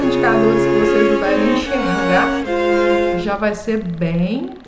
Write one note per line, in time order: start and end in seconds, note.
0.00 0.82 C#3
0.00 1.22 F4
0.00 1.63 G#4
0.00 1.62 C#5
0.85 1.24 C#4
1.22 1.65 C4
1.22 1.62 D#4
1.63 2.44 A#3
1.63 2.45 C#4
1.63 2.44 C#5
1.63 2.44 F#5
2.44 3.25 G#3
2.44 3.28 F4
2.44 3.25 C5
2.44 3.26 F5